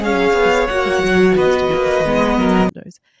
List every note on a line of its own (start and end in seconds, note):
0.00 0.33 C#4
0.00 0.67 G#4
0.00 1.36 C#5
0.00 0.67 F5
0.33 0.67 B3
0.67 1.02 A#3
0.67 2.04 F#4
0.67 1.34 F#5
1.02 1.35 F#3
1.35 1.68 B3
1.35 2.37 B4
1.35 2.69 D#5
1.73 2.04 A#3
2.04 2.37 G#3
2.04 2.69 B3
2.37 2.69 F#3
2.37 2.69 A#4